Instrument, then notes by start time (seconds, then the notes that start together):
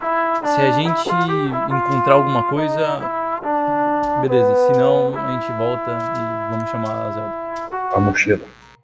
trombone
0.01 E4
0.42 D4
0.84 E4
1.08 F4
1.28 G4
1.52 E4
1.70 F4
2.56 D#4
2.99 E4
3.43 D4
4.27 B3
5.14 E4
7.71 F#4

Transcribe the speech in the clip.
Se a gente encontrar alguma coisa, beleza. Se não, a gente volta e vamos chamar a Zelda. A mochila.